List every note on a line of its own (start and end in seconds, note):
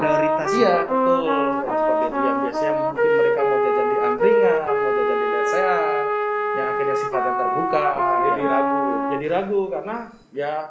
0.00 0.42 D#4
0.44 0.86 G4
0.87 1.24 C4
1.24 1.66 C#4
1.69 2.11 D#4
2.11 2.52 C#4
2.52 2.94 D#4
2.96 3.37 A#4
3.37 4.18 G#4
4.18 4.60 A#4
4.67 7.12 G#4
7.12 7.96 F#4
7.97 8.39 F4
8.39 9.23 C#4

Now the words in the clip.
prioritas iya ya? betul kan seperti itu yang biasanya mungkin mereka mau jajan di angkringan mau jajan di lesehan yang akhirnya sifatnya terbuka jadi ya. ragu ya jadi ragu karena ya